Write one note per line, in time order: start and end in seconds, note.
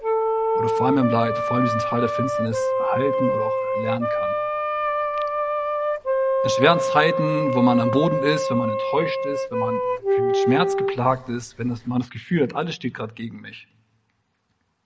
0.00 0.99 A4
0.99 2.49 D5
2.50 3.99 C5
3.99 5.99 D5
6.04 9.49 C5
9.49 9.99 B4
10.00 11.00 G4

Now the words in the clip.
oder vor allem im Leid, vor allem diesen Teil der Finsternis halten oder auch lernen kann. In schweren Zeiten, wo man am Boden ist, wenn man enttäuscht ist, wenn man mit Schmerz geplagt ist, wenn man das Gefühl hat, alles steht gerade gegen mich.